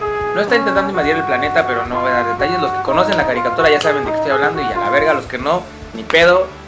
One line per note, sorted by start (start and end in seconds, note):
0.00 0.48 G#4
0.48 0.94 C#4
0.94 1.89 F#4
1.94 2.39 F4
2.39 2.86 F#4
2.86 3.34 D#4
3.35 3.58 F4
3.58 3.82 F#4
3.82 4.06 G#4
4.06 4.30 D#4
4.30 4.53 G#4
4.54 4.74 F#4
4.74 5.22 F4